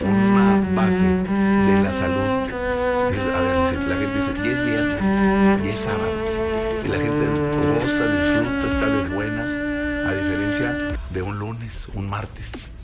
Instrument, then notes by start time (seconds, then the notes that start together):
cello
0.02 G3
0.62 F#3
1.27 G3
1.85 C4
2.51 B3
3.15 C4
3.74 C#4
4.35 D4
4.99 G3
5.59 A3
6.86 D3
7.84 D4
8.43 C#4
9.07 D4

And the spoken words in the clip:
una base de la salud, dices, a ver, la gente dice, ya es viernes, ya es sábado. Y la gente goza, disfruta, está de buenas, a diferencia de un lunes, un martes.